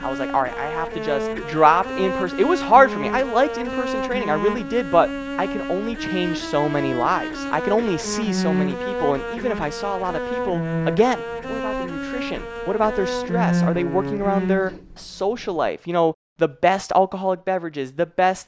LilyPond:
\new Staff \with { instrumentName = "cello" } { \time 4/4 \tempo 4 = 131 cis'4 ais4 a4 ais4 | c'4 cis'4 gis4 ais4 | c'4 gis4 cis'2~ | cis'4 dis'4 e'4. dis'8 |
cis'8 b8 ais8 gis8 fis4 b4 | ais8 gis8 ais4 b4 e4 | ais4 c'4 cis'4 ais4 | b4 f4 cis4 fis4 | }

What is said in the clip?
I was like, all right, I have to just drop in person. It was hard for me. I liked in person training, I really did, but I can only change so many lives. I can only see so many people. And even if I saw a lot of people, again, what about their nutrition? What about their stress? Are they working around their social life, you know, the best alcoholic beverages, the best